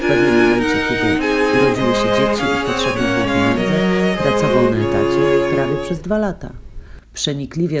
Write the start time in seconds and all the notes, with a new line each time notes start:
0.00 D4 F4 A#4 G#5
0.57 D#4 F#5
1.17 C4 G#4 G#5
1.74 G#3 G#4 C5 D#5
2.37 C#4 C#5 F5
2.65 C4 F#5
2.83 G#5
2.96 A#3 C#4 F#5
3.25 G#3 F5
3.56 F#3 A#4 D#5
4.14 G#3 G#4 C5
4.46 F#4
4.72 C#3 F4 G#4
4.80 C#5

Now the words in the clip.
pewnym momencie, kiedy urodziły się dzieci i potrzebne były pieniądze, pracował na etacie prawie przez dwa lata przenikliwie